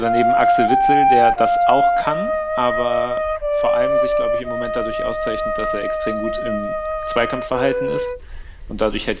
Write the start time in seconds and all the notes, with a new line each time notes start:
0.00 F5
0.67 G5
1.36 F5
2.02 D#5
3.40 D5
4.43 D#5
7.50 B4